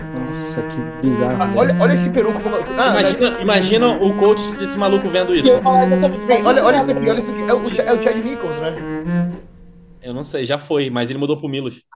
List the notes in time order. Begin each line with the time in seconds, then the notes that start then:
0.00 D#3
1.04 G#3
1.32 G3
1.61 F3
2.14 G#3
2.40 A#3
2.66 C4
2.92 C#4
3.18 A#3
3.47 F#3
3.75 D#3
4.01 G#3
4.54 C#4
4.79 C4
5.05 A#3
5.36 G#3
5.61 F#3
6.12 G#3
6.65 C#3
7.17 G#3
7.72 A3
8.23 A#3
8.79 D#3
9.05 F3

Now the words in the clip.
Nossa, que bizarro, Ah. Olha, olha esse peru como. Ah, né? Imagina, imagina o coach desse maluco vendo isso. falar exatamente. Bem, olha, olha isso aqui, olha isso aqui. É o, é o Chad Nichols, né? Eu não sei, já foi, mas ele mudou pro Milos.